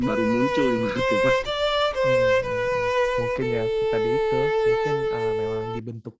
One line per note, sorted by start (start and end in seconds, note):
0.02 0.95 B4
0.95 1.43 C5
1.45 1.93 D5
1.94 2.42 C5
2.42 3.39 B4
3.40 5.79 A4